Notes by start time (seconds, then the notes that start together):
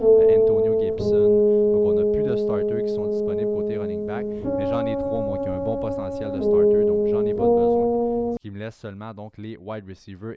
0.00 A3
0.99 G#3
4.44 C#4
6.39 G#3
7.38 A#3